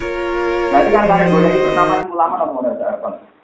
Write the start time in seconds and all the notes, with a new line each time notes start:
0.00 A#3 F4 A#4 C#5
1.01 F3 F#4 C5
1.26 D#5
1.51 D#3